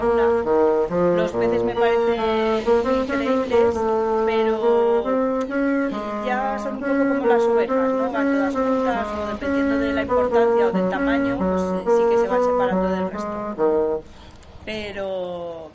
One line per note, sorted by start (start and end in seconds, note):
0.00 0.44 A#3
0.44 0.87 D#3
0.89 1.31 F3
1.31 1.74 A#2
1.74 2.16 A#3
2.16 2.60 A3
2.65 2.83 A#3
2.83 3.05 C4
3.08 3.23 C#4
3.23 3.45 C4
3.51 3.73 A#3
3.73 4.60 A3
4.60 5.03 A#3
5.03 5.47 C4
5.48 5.90 C#4
5.90 6.78 G#3
6.79 7.22 C#4
7.22 7.66 A#3
7.67 8.11 C4
8.11 8.53 C#4
8.53 8.94 C4
8.94 9.37 G#3
9.40 10.06 C#4
10.07 10.29 B3
10.30 10.72 A#3
10.72 10.93 F#3
10.93 11.37 C#4
11.38 11.82 F#3
11.84 12.27 A#3
12.27 12.69 B3
12.69 13.11 F#3
13.11 13.55 G#3
13.56 14.00 D#3